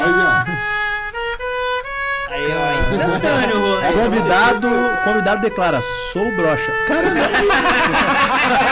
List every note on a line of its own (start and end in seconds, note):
0.00 0.44 F#4
0.44 1.13 G#4
1.13 1.36 A#4
1.39 1.83 B4
1.83 2.29 C#5
2.29 2.95 B4
2.95 3.18 A#4
3.19 4.11 B4
4.14 4.60 A#4
4.60 5.49 F#4
5.49 6.14 B4
6.14 7.40 A4
7.45 7.89 B4
7.89 8.33 C#5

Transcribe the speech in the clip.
Olha. Aí, ó, instantâneo o rolê. Convidado, convidado declara: Sou brocha. Cara,